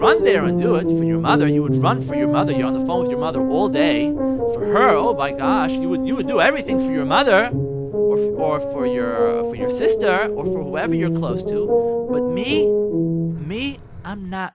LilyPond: \new Staff \with { instrumentName = "tuba" } { \time 4/4 \tempo 4 = 144 a8 g8 f4 e4 d4 | c4 d'4 c'4 b4 | c'4 d'4 c'8 ais8 gis4 | cis'4 c'2 cis'4 |
c'4 cis'4 cis4 gis4 | cis'4 b4 ais4 b8 a8 | gis4 fis4 e4 fis8 gis8 | ais4 b4 gis4 e4 | }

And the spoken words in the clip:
run there and do it for your mother. You would run for your mother. You're on the phone with your mother all day. For her, oh my gosh, you would you would do everything for your mother or or for your for your sister or for whoever you're close to but me me i'm not